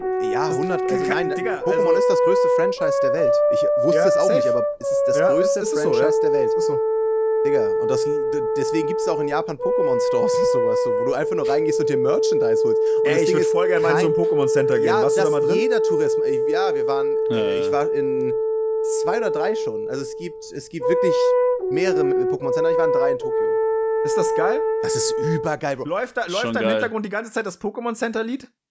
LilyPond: \new Staff \with { instrumentName = "horn" } { \time 4/4 \tempo 4 = 75 fis'2 b'4. cis''8 | d''2 cis''4 a'4~ | a'1 | b'2 a'2~ |
a'1~ | a'1~ | a'2 b'4 fis'4 | b'4 a'2. | }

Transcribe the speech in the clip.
Ja, 100, also nein, Digga, Pokémon also, ist das größte Franchise der Welt. Ich wusste ja, es auch safe. nicht, aber es ist das ja, größte ist, ist Franchise so, ja. der Welt. Ist so. Digga, und das, deswegen gibt's auch in Japan Pokémon Stores und sowas, so, wo du einfach nur reingehst und dir Merchandise holst. Und Ey, ich würde voll gerne mal in so ein Pokémon Center gehen. Ja, Warst du da mal drin? jeder Tourist, ja, wir waren, äh, ich war in zwei oder drei schon. Also es gibt, es gibt wirklich mehrere Pokémon Center. Ich war in drei in Tokio. Ist das geil? Das ist übergeil, Bro. Läuft da, läuft da im Hintergrund die ganze Zeit das Pokémon Center Lied?